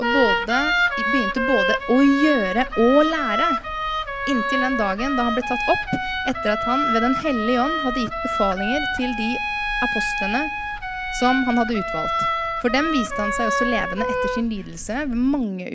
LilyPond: \new Staff \with { instrumentName = "oboe" } { \time 4/4 \tempo 4 = 133 ais'4 f''4 cis''4 c''4 | cis''2 dis''4 e''4 | dis''4 cis''2 dis''4 | gis''4 fis''4 e''2 |
dis''2 e''4 fis''4 | gis''1 | fis''2 e''2 | dis''4 cis''2 b'4 | }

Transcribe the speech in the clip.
både, begynte både å gjøre og lære inntil den dagen da han ble tatt opp, etter at han ved Den hellige ånd hadde gitt befalinger til de apostlene som han hadde utvalgt. For dem viste han seg også levende etter sin lidelse ved mange